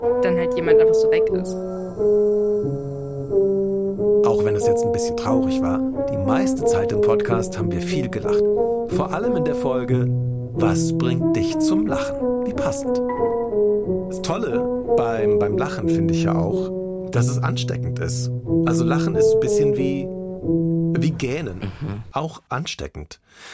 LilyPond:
\new Staff \with { instrumentName = "tuba" } { \time 4/4 \tempo 4 = 91 b4 a4 fis4 gis4 | cis4 g4 gis4 ais4 | c'4 cis'8 c'8 ais8 gis8 fis8 f8 | fis8 gis8 ais8 fis8 b4 b,4 |
e4 e'8 dis'8 cis'8 b8 cis'8 b8 | ais8 gis8 fis4 b8 ais8 gis8 fis8 | e4 fis4 b,2 | e4 a8 gis8 fis4 e4 | }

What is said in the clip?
dann halt jemand einfach so weg ist. Auch wenn es jetzt ein bisschen traurig war, die meiste Zeit im Podcast haben wir viel gelacht. Vor allem in der Folge Was bringt dich zum Lachen? Wie passend. Das Tolle beim, beim Lachen finde ich ja auch, dass es ansteckend ist. Also Lachen ist ein bisschen wie, wie Gähnen. Mhm. Auch ansteckend.